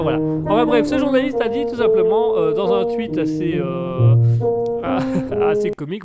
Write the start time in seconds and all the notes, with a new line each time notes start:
0.00 D#3
0.45 D#4
0.66 D4
0.90 C4
1.32 A#3
1.78 A3
2.64 A#3
3.07 D#3
3.51 F3
3.97 A#2
4.40 A#3
4.85 C4
5.30 G#3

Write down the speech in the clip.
voilà. Enfin, bref, ce journaliste a dit tout simplement, euh, dans un tweet assez, euh, assez comique,